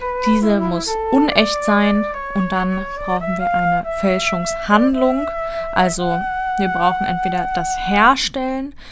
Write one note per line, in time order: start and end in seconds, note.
0.00 0.41 B4
0.41 0.84 E4
0.86 1.28 A4
1.28 2.13 D5
2.13 2.97 C#5
2.97 3.19 D5
3.20 3.39 E5
3.39 3.82 F5
3.83 4.68 E5
4.69 4.90 D5
4.92 5.96 E5
5.96 8.08 F#5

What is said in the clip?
Diese muss unecht sein und dann brauchen wir eine Fälschungshandlung. Also wir brauchen entweder das Herstellen,